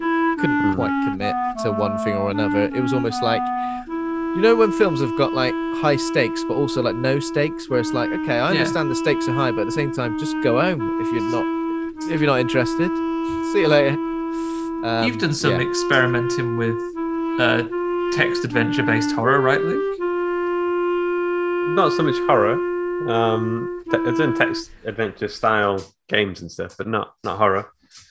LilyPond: \new Staff \with { instrumentName = "clarinet" } { \time 4/4 \tempo 4 = 78 e'8 d'8 cis'8 b8 a4 d'8 cis'8 | b4 e'2.~ | e'2 dis'4 e'4~ | e'4 dis'4 e'4. dis'8 |
e'1 | f'2 e'4 f'4 | d'4 g'4 f'2~ | f'2. e'4 | }